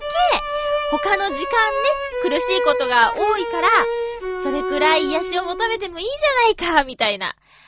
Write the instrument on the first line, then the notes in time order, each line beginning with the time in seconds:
violin
0.00 D5
1.28 C#5
2.11 B4
2.95 A#4
3.17 G#4
3.37 A#4
4.19 F#4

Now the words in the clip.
だけ、他の時間ね、苦しいことが多いから、それくらい癒しを求めてもいいじゃないか、みたいな